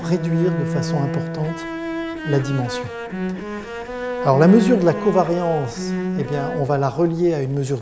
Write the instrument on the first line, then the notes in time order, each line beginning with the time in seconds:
cello
0.00 E3
1.45 E4
2.17 D#4
2.42 C#4
2.64 B3
2.86 A#3
3.11 F#3
3.39 G#3
3.63 A#3
3.85 B3
4.32 F#3
4.78 G#3
5.27 A#3
5.75 F#3
6.25 B3